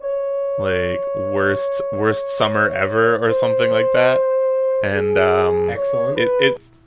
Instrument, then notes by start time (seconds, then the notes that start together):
horn
0.00 C#5
3.28 C5
4.91 G#4
5.74 C#5
6.15 B4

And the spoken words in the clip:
like worst worst summer ever or something like that. And um excellent. It it's